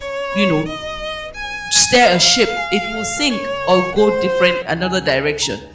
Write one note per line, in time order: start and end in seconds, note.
0.00 0.65 C#5
0.65 1.31 D#5
1.34 1.99 G#5
1.99 3.29 F5
3.29 3.95 C#5
3.96 4.62 C5